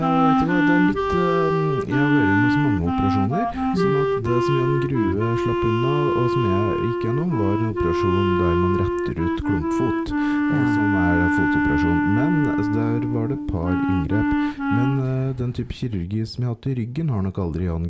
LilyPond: \new Staff \with { instrumentName = "clarinet" } { \time 4/4 \tempo 4 = 128 c'4 d'4 g'2 | d'2 c'4 ais8 c'8 | g'4 f'4. e'8 f'4~ | f'2.~ f'8 e'8~ |
e'8 f'2. e'8 | d'8 e'4 d'2~ d'8~ | d'1~ | d'4 cis'4 d'4 cis'4 | }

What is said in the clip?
vet du hva, det er litt ehm, Jeg har vært gjennom så mange operasjoner, mm. sånn at det som Jan Grue slapp unna, og som jeg gikk gjennom, var en operasjon der man retter ut klumpfot, eh, ja. som er fotoperasjon. Men altså, der var det et par inngrep. Men uh, den type kirurgi som jeg har hatt i ryggen, har nok aldri Jan